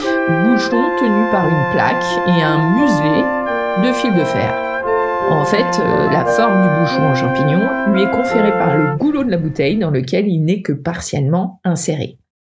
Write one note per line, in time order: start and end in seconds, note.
0.00 0.70 E4
0.00 0.69 G4
0.00 2.77 C5
0.00 0.71 G5
0.70 4.14 F4
0.70 1.39 F4
0.70 3.45 A5
1.42 2.09 F3
2.09 2.43 F4
2.43 2.77 E4
2.77 3.12 D4
2.77 4.12 D5
3.12 3.47 C4
3.45 4.84 A#3
3.45 4.83 G5
4.12 4.82 E4
4.12 5.84 C5
4.82 5.19 A3
4.82 7.58 F4
4.82 6.23 A5
5.20 5.52 G3
5.52 6.21 F3
5.89 6.06 D5
6.06 6.23 E5
6.22 6.89 A#3
6.22 6.93 D5
6.22 7.93 G5
6.89 8.27 C4
6.89 9.00 C5
7.59 8.28 E4
7.93 8.96 F5
8.29 8.99 F3
8.29 8.98 A4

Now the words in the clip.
bouchon tenu par une plaque et un muselet de fil de fer. En fait, euh, la forme du bouchon en champignon lui est conférée par le goulot de la bouteille dans lequel il n'est que partiellement inséré.